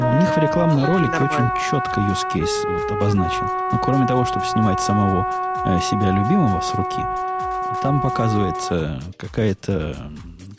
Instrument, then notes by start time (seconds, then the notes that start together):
trombone
0.00 D#4
0.81 F#4
2.39 G#4
3.16 F#4